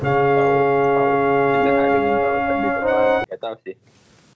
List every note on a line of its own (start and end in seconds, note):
0.00 1.59 C#3
0.00 2.81 C#4
0.00 2.43 G#4
0.00 2.87 F5
1.59 3.22 C#4
2.43 2.81 C#5
2.81 3.22 D#4
2.81 3.21 C5
2.81 3.24 F#5